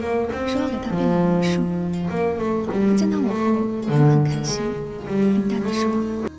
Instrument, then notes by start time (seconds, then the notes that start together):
double bass
0.00 A#3
0.32 C4
0.90 F3
2.10 A#3
2.38 A3
2.71 G3
3.29 A3
3.88 D3
4.47 G#3
5.06 G3
5.65 A3